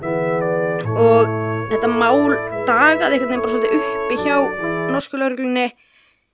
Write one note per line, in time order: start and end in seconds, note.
0.00 0.83 E3
0.00 0.83 B3
0.00 0.84 G#4
0.00 0.41 E5
0.41 0.82 D5
0.83 1.66 A2
0.83 1.68 A3
0.83 1.67 E4
0.83 2.07 C#5
1.67 2.50 A3
1.67 4.13 E4
1.67 2.51 A4
2.07 2.49 D5
2.50 3.34 G#3
2.50 3.34 B4
2.50 3.34 E5
3.34 3.75 A3
3.34 4.57 A4
3.34 4.17 C#5
3.75 4.17 C#4
4.13 4.58 F#3
4.13 4.55 D4
4.13 5.00 D5
4.57 5.00 E3
4.57 5.01 E4
4.57 4.98 G#4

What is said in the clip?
Og þetta mál dagaði einhvern veginn bara svolítið uppi hjá norsku lauruglunni